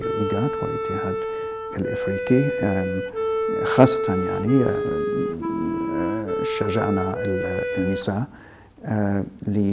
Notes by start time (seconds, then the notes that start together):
0.00 A4
1.80 B4
3.13 A4
4.45 G#4
5.39 E4
6.24 A4
7.14 B4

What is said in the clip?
الإيجاد والاتحاد الإفريقي خاصة يعني شجعنا النساء